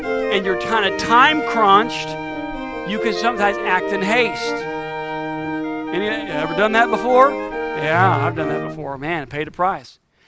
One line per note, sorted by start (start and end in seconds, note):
0.00 0.42 A3
0.00 0.42 C4
0.00 0.42 C5
0.00 0.22 F5
0.22 0.43 D#5
0.42 0.63 A#3
0.42 0.85 F4
0.42 2.50 A#4
0.42 0.84 D5
0.68 0.84 G#3
0.84 1.03 G3
0.84 1.48 D#4
0.84 1.25 D#5
1.03 1.24 D#3
1.27 1.68 A#3
1.27 1.68 F5
1.48 1.69 D4
1.68 2.09 D#3
1.68 2.94 D#4
1.68 2.93 G5
2.09 2.29 D#4
2.32 2.52 D4
2.52 2.72 C4
2.52 3.37 C5
2.72 2.92 A#3
2.92 3.34 A3
2.92 3.75 F4
2.92 3.15 F5
3.15 3.35 D#5
3.35 3.56 A#3
3.35 6.27 A#4
3.35 3.77 D5
3.56 3.77 G#3
3.75 3.96 G3
3.75 4.38 D#4
3.75 4.18 D#5
3.96 4.17 D#3
4.18 4.59 A#3
4.18 4.60 F5
4.42 4.61 D4
4.59 5.43 D#3
4.59 6.26 D#4
4.59 5.63 G5
5.43 6.06 D#4
5.63 5.84 F5
5.86 7.09 G5
6.07 6.28 D4
6.26 6.49 C4
6.26 6.68 D4
6.26 6.67 D5
6.49 6.68 B3
6.67 6.88 C4
6.67 7.95 D#4
6.67 7.09 G4
6.88 7.08 A#3
7.08 7.50 G#3
7.08 7.51 C5
7.08 7.29 F5
7.29 7.38 G5
7.38 7.49 G#5
7.50 7.93 A#3
7.50 8.13 A#4
7.50 7.92 G5
7.92 8.34 A#2
7.92 8.37 D4
7.92 8.34 F5
8.13 8.34 G#4
8.34 8.76 D#3
8.34 8.79 A#3
8.34 8.76 G4
8.34 8.77 D#5